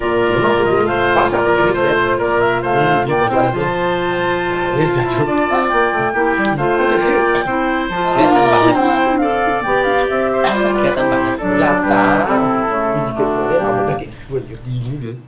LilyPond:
<<
  \new Staff \with { instrumentName = "flute" } { \time 4/4 \tempo 4 = 137 d''4. dis''8 f''4 d''4 | c''4 d''8 e''8 f''4 g''4 | a''1~ | a''4 g''2 f''8 g''8~ |
g''2 a''4 ais''4 | g''4 f''4 g''8 f''8 e''4 | d''4 c''4 d''4 b'4 | a'2 fis'4 g'4 | }
  \new Staff \with { instrumentName = "oboe" } { \time 4/4 ais'2 c''4 ais'4 | c''4 ais'4 c''4 d''8 c''8~ | c''1 | d''2 g'4 c''4 |
d''4 c''2 d''4 | c''4 d''2~ d''8 c''8~ | c''8 b'8 g'4 a'4 g'4 | e'2 d'2 | }
  \new Staff \with { instrumentName = "clarinet" } { \time 4/4 f'1~ | f'2.~ f'8 e'8 | f'1~ | f'2 e'4 f'4~ |
f'4 e'4 f'2 | e'4 a'4 g'2 | f'4 e'4 d'2 | c'4 a2 ais4 | }
  \new Staff \with { instrumentName = "bassoon" } { \time 4/4 ais,4 ais4 a4 ais4 | a4 ais4 a4 ais8 c'8 | f2. f'8 e'8 | d'8 c'8 ais8 a8 ais8 g8 a4 |
ais4 c'4 f4 ais4 | c'2 b4 c'4 | g4 c4 fis4 g4 | c4 cis4 d4 g,4 | }
>>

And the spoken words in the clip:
diam aku dulu pas aku gini set ini di pojok ada tuh nangis ya cuy itu deh kelihatan banget kelihatan banget kelihatan. Gigi kayak gimana rambutnya kayak gitu anjir. Gini dia.